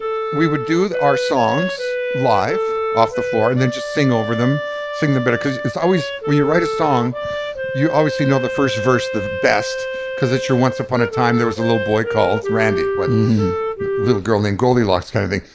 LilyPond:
\new Staff \with { instrumentName = "clarinet" } { \time 4/4 \tempo 4 = 135 a'2 b'4 cis''4 | b'4. a'4. b'4 | d''1~ | d''4 cis''4 a'2 |
d''4 c''2.~ | c''1~ | c''8 ais'8 a'4 c''4 ais'4 | g'2 a'4 g'4 | }